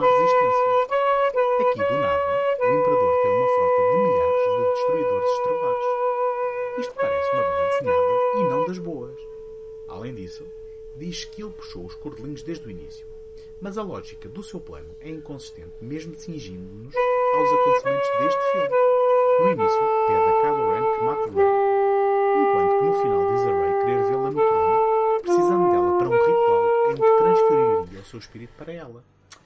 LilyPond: \new Staff \with { instrumentName = "saxophone" } { \time 4/4 \tempo 4 = 69 b'4 cis''8 b'8 cis''4 b'4~ | b'1 | cis''4 b'4 a'2~ | a'1~ |
a'2.~ a'8 b'8~ | b'8 cis''4 b'4 a'4.~ | a'8 g'2.~ g'8 | a'4 f'4 ais'4 a'4 | }